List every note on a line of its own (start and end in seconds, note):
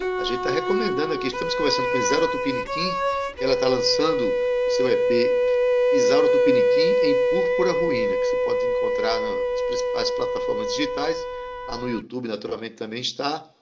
0.00 1.32 F#4
1.32 2.65 B4
2.66 3.33 C#5
3.37 12.02 B4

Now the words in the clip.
a gente está recomendando aqui, estamos conversando com Isaura Tupiniquim, e ela está lançando o seu EP Isaura Tupiniquim em Púrpura Ruína, que você pode encontrar nas principais plataformas digitais, lá no YouTube, naturalmente, também está.